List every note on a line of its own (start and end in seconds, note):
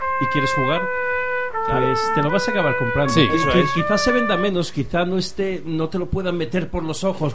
0.00 0.74 C5
0.74 1.50 B4
1.53 2.28 A4
2.28 3.03 B4
3.03 3.77 C#5
3.77 4.53 D5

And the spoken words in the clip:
y quieres jugar, pues te lo vas a acabar comprando. Sí. Es. Quizás se venda menos, quizá no esté, no te lo puedan meter por los ojos